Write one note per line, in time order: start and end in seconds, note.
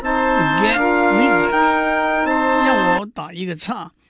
0.00 0.74 C4
0.00 0.76 D#4
0.00 0.79 C5
0.00 0.73 A5
0.73 1.49 D4
0.73 1.51 F4
0.73 2.28 A#4
0.73 1.48 F5
1.51 2.99 D#4
1.51 2.24 D#4
1.51 2.26 G5
2.24 2.99 C4
2.24 2.99 C5
2.24 2.99 A5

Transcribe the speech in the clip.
（gag reflex）。让我打一个岔，